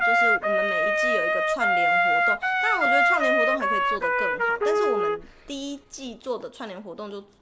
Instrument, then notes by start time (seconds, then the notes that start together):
trumpet
0.00 F5
0.42 D#5
1.59 F5
2.41 F#5
2.80 F5
3.19 D#5
3.60 C#5
4.01 B4
4.39 A#4
4.61 G#4